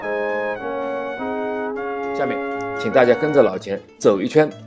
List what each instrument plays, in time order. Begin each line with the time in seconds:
0.00 tuba G#3, trombone D#4, horn C5, trumpet G#5
0.55 trombone C#4, horn C#5, trumpet F#5
0.61 tuba A#3
1.17 tuba C4, trombone D#4, horn G#4
1.74 trombone C#4, tuba C#4, trumpet F5
2.90 tuba A#3, horn A#4, trumpet F#5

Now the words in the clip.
下面，请大家跟着老钱走一圈